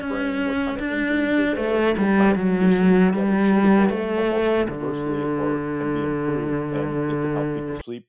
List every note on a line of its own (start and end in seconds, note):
0.00 0.78 C#4
0.79 1.56 D4
1.56 1.95 A3
1.97 2.35 G3
2.35 3.13 F#3
3.13 3.89 G3
3.89 4.67 A3
4.68 7.80 D3